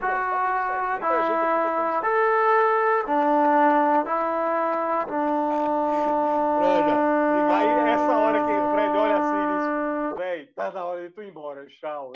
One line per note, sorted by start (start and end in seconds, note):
0.01 1.01 F#4
1.01 2.02 E4
2.02 3.04 A4
3.06 4.05 D4
4.05 5.07 E4
5.07 10.16 D4